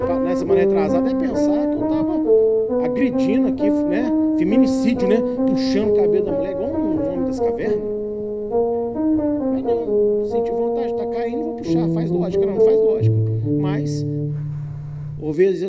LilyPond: \new Staff \with { instrumentName = "tuba" } { \time 4/4 \tempo 4 = 134 c'4 g4 c'4 d'4 | dis'4 a4 b4 c'4 | d'4 dis'4 c'4 b4 | c'4 gis4 cis'4 dis'8 cis'8 |
c'8 ais8 gis2 ais4 | dis'8 d'8 c'8 ais8 gis4 ais4~ | ais2 e4 f8 g8 | a4 a,4 d2 | }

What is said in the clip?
na né, semana retrasada ia pensar que eu estava agredindo aqui, né? Feminicídio, né? Puxando o cabelo da mulher, igual um homem das cavernas. Mas não, senti vontade, está caindo, vou puxar, faz lógica. Não, não faz lógica. Mas, ovelha